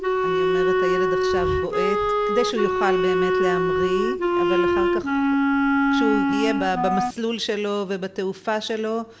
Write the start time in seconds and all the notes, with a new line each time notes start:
0.00 F#4
1.70 G#4
2.55 F#4
4.18 F4
5.02 C#4
6.72 B3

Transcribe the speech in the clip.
אני אומרת, הילד עכשיו בועט, כדי שהוא יוכל באמת להמריא, אבל אחר כך כשהוא יהיה במסלול שלו ובתעופה שלו,